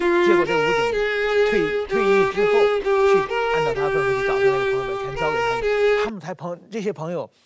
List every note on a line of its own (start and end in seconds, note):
0.00 0.45 F4
0.45 0.92 A#4
0.92 1.86 G#4
1.89 2.34 G4
2.34 2.81 G#4
2.84 3.29 G4
3.29 3.74 A#4
3.74 5.15 G4
5.15 5.62 A#4
5.62 6.09 G#4